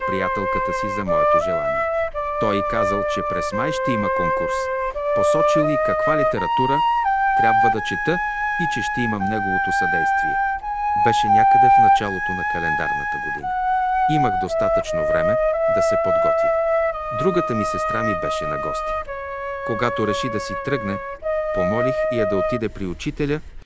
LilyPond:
\new Staff \with { instrumentName = "flute" } { \time 4/4 \tempo 4 = 85 c''4. d''8 e''4 d''4~ | d''4 c''2 d''4 | dis''4 ais''4 g''4 gis''4~ | gis''4 g''2 gis''4 |
g''4 gis''2 fis''4~ | fis''8 e''8 dis''4 e''2 | dis''2. cis''4~ | cis''2 dis''2 | }